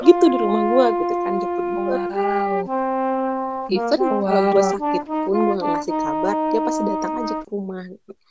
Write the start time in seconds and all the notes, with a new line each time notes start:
0.01 F4
2.12 G4
2.64 C4
3.72 A#3
3.97 C4
4.25 G4
4.77 D4
5.06 D#4
5.29 F4
5.58 D4
5.85 D#4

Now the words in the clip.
gitu di rumah gue gitu kan jemput gue wow even wow. kalau gue sakit pun gue gak ngasih kabar dia pasti datang aja ke rumah